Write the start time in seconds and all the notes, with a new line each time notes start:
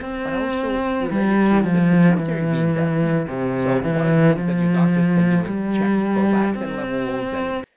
0.00 C4
1.10 G3
1.64 F3
2.17 E3
3.28 C3
3.82 E3
4.36 F3
5.45 G3
6.55 C4